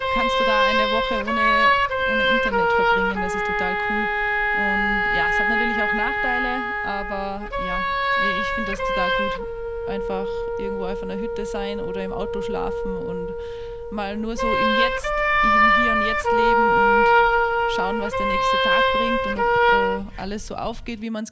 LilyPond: \new Staff \with { instrumentName = "oboe" } { \time 4/4 \tempo 4 = 96 c''2 cis''4 c''4 | ais'4 gis'2.~ | gis'1 | cis''2 c''4 ais'4~ |
ais'1~ | ais'2. c''4 | d''2 ais'2~ | ais'4 c''2 ais'4 | }